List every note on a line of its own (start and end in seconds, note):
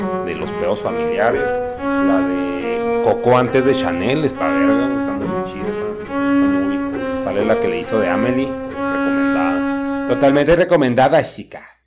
0.00 0.43 F#3
0.44 0.87 G#3
0.87 1.30 A#3
1.35 1.77 B3
1.77 2.60 C#4
2.60 3.47 A#3
3.49 4.35 C4
4.35 5.22 C#4
5.24 5.64 F#3
5.64 6.07 G#3
6.07 6.94 C#4
6.95 7.39 C4
7.42 7.85 A#3
7.85 8.72 C4
8.72 10.43 C#4